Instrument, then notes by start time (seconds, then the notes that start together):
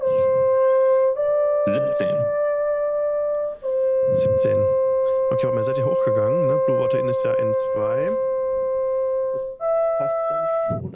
horn
0.00 C5
1.16 D5
3.62 C5
9.60 E5